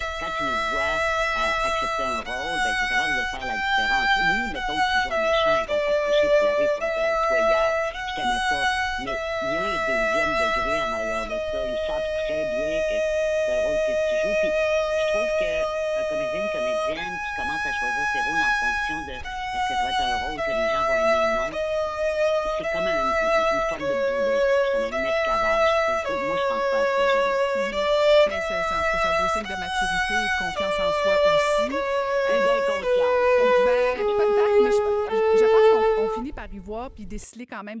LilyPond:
\new Staff \with { instrumentName = "violin" } { \time 4/4 \tempo 4 = 53 e''2 fis''4 g''4 | fis''8 e''8 d''4 e''4 fis''4 | e''2 dis''2~ | dis''2. gis''4~ |
gis''4 fis''4 e''4 dis''4 | e''4 cis''4 e''4 cis''4~ | cis''8 d''8 e''4 fis''4 d''4 | cis''4 b'4 gis'4 a'4 | }